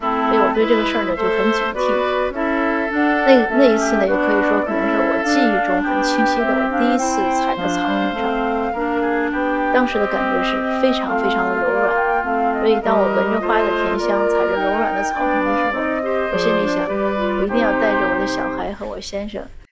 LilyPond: <<
  \new Staff \with { instrumentName = "flute" } { \time 4/4 \tempo 4 = 103 a'4 e''2 d''4 | e''4 fis''4 e''4 d''4 | e''4 f''4 g''4 e''8 f''8 | g''4 f''2. |
g''4 dis''2 f''4 | d''8 g''8 f''8 dis''16 f''16 dis''2 | d''4 g''4. f''8 dis''4 | d''2 c''2 | }
  \new Staff \with { instrumentName = "oboe" } { \time 4/4 e'4 b'4 c''4 b'4 | a'2~ a'8 g'8 fis'4 | a'2 g'2 | c''2. ais'8 gis'8 |
g'2. f'4~ | f'2 ais'4 c''4 | ais'2 d''4. c''8~ | c''4 b'4 g'2 | }
  \new Staff \with { instrumentName = "clarinet" } { \time 4/4 c'4 e'4 a'4 fis'4 | e'4 d'4 cis'4 d'4 | e'4 d'2 c'8 d'8 | e'4 d'4 c'4 d'4~ |
d'4 c'2. | ais4 c'4 g'4 f'4~ | f'4 dis'4 d'4 dis'8 g'8 | gis'8 d'8 g'8 f'8 dis'2 | }
  \new Staff \with { instrumentName = "bassoon" } { \time 4/4 a4 gis4 a4 b4 | cis'4 d'4 a4 b4 | cis'4 d'4 b4 c'4~ | c'4 f8 g8 a4 ais4 |
b4 c'2 a4 | ais4 a4 g4 a4 | ais4 dis'4 b4 c'4 | f4 g4 c2 | }
>>